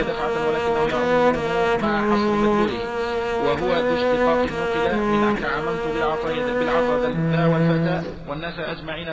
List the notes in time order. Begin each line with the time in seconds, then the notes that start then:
0.00 A#3
0.90 B3
1.34 A#3
1.80 G#3
2.68 A#3
3.59 B3
4.49 A#3
4.90 G#3
5.39 A#3
6.27 B3
7.13 E3